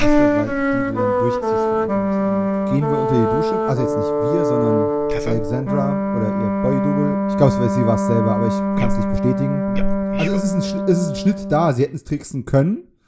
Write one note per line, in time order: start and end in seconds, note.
0.00 0.45 D4
0.45 0.92 C#4
0.94 1.41 B3
1.41 1.87 A3
1.87 2.80 G3
2.80 3.73 A3
3.74 5.61 D3
5.65 11.69 G3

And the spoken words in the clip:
Weißt du, weil die du dann durchziehst von Anfang bis Ende. Gehen wir unter die Dusche, also jetzt nicht wir, sondern Tessa? Alexandra oder ihr Boy-Double. Ich glaube, sie war es selber, aber ich kann es ja. nicht bestätigen. Ja. Also es ist, ein, es ist ein Schnitt da, sie hätten es tricksen können.